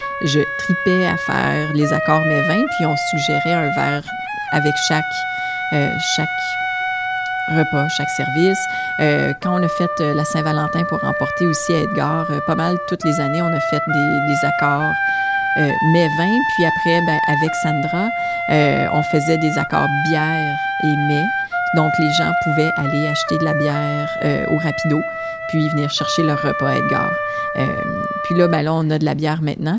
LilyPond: \new Staff \with { instrumentName = "trumpet" } { \time 4/4 \tempo 4 = 67 cis''2 dis''4 f''4~ | f''8 fis''16 gis''16 fis''2.~ | fis''2~ fis''8 d''4.~ | d''2~ d''8 e''4 f''8~ |
f''8 g''4 a''2 f''8~ | f''2 g''2 | f''4. e''8 d''8 e''4.~ | e''4 d''2. | }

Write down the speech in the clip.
je tripais à faire les accords mes vins, puis on suggérait un verre avec chaque, euh, chaque repas, chaque service. Quand on a fait la Saint-Valentin pour remporter aussi à Edgar, pas mal toutes les années, on a fait des accords euh, mets vin. Puis après, ben, avec Sandra, euh, on faisait des accords bière et mets. Donc, les gens pouvaient aller acheter de la bière euh, au rapido puis venir chercher leur repas à Edgar. Puis là, ben là, on a de la bière maintenant.